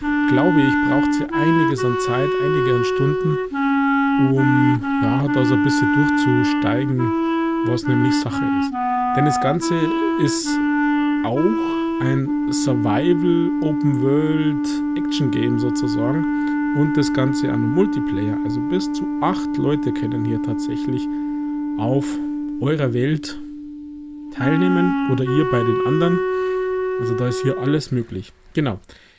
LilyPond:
\new Staff \with { instrumentName = "clarinet" } { \time 4/4 \tempo 4 = 69 d'4. e'8 fis'2 | cis'4 d'8 cis'8 d'2 | e'4 d'8 cis'8 b4 e'4 | d'4 e'4 d'2~ |
d'1~ | d'1~ | d'1 | cis'4 fis'2. | }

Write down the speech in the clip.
glaube ich, braucht sie einiges an Zeit, einige an Stunden um ja, da so ein bisschen durchzusteigen, was nämlich Sache ist. Denn das Ganze ist auch ein Survival Open World Action Game sozusagen und das Ganze an Multiplayer. Also bis zu acht Leute können hier tatsächlich auf eurer Welt teilnehmen oder ihr bei den anderen. Also da ist hier alles möglich. Genau.